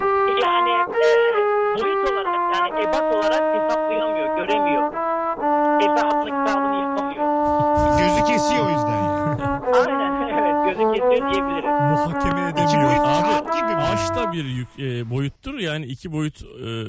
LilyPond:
\new Staff \with { instrumentName = "trombone" } { \time 4/4 \tempo 4 = 134 g'4 f'4 ais'4 gis'4 | g'4 f'4 dis'2~ | dis'2 d'4 e'4 | d'2 cis'2 |
d'1~ | d'4 cis'8 b8 cis'4 d'4 | a8 b8 cis'4 d'4 cis'4 | d'2 e'2 | }